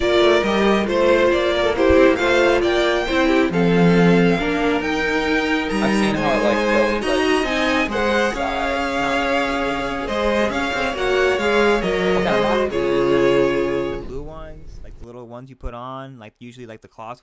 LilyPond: <<
  \new Staff \with { instrumentName = "violin" } { \time 4/4 \tempo 4 = 137 d''4 dis''4 c''4 d''4 | c''4 f''4 g''2 | f''2. g''4~ | g''4 ais''4 gis''2 |
ais''4 gis''4 fis''4 f''4~ | f''2. dis''4 | f''4 fis''4 f''4 dis''4~ | dis''4 cis''2. | }
  \new Staff \with { instrumentName = "violin" } { \time 4/4 ais'2 c''4. ais'16 a'16 | g'4 c''4 d''4 c''8 g'8 | a'2 ais'2~ | ais'2 c''2 |
dis''2 c''4 cis''4~ | cis''2. c''4 | cis''1 | c''4 gis'2. | }
  \new Staff \with { instrumentName = "viola" } { \time 4/4 f'4 g'4 f'2 | e'4 f'2 e'4 | c'2 d'4 dis'4~ | dis'1 |
fis'4 dis'4 gis'2~ | gis'1~ | gis'4 fis'4 gis'4 ais'4 | gis'8 fis'8 f'2. | }
  \new Staff \with { instrumentName = "cello" } { \time 4/4 ais8 a8 g4 a4 ais4~ | ais8 c'16 ais16 a4 ais4 c'4 | f2 ais4 dis'4~ | dis'4 g4 gis2 |
dis'4 c'4 gis4 cis'4~ | cis'2. gis4 | cis'8 c'8 ais4 gis4 fis4 | gis4 cis2. | }
>>